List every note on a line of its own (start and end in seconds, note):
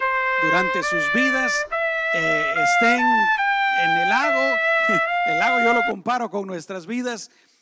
0.00 0.82 C5
0.82 1.66 D5
1.71 2.55 E5
2.55 2.97 F5
2.97 3.38 A5
3.38 4.22 G5
4.22 5.06 E5
5.07 5.91 F5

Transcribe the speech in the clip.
durante sus vidas, eh, estén en el lago, el lago yo lo comparo con nuestras vidas,